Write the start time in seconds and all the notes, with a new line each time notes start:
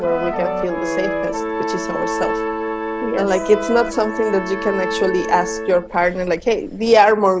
0.00 G#3 B3 B4 E5
0.32 F#3 A4 D5
0.67 E3 E4 G#4 C#5
1.00 D5
1.31 A3 A4 C#5
3.26 G#3 B4 E5
3.91 A3 A4 C#5